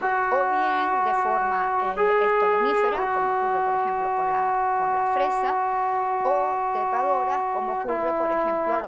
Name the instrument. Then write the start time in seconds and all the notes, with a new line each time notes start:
trombone
0.01 F#4
1.97 G#4
2.96 F#4
7.87 E4